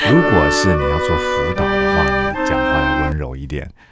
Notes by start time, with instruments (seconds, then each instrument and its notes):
0.00 bassoon D4, clarinet F#4, oboe A4, flute D5
0.78 bassoon B3, oboe B4
1.55 bassoon G3, clarinet G4, oboe D5, flute G5
2.32 bassoon C4, clarinet D#4, oboe C5, flute A5
2.50 flute G5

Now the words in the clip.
如果是你要做辅导的话，你讲话要温柔一点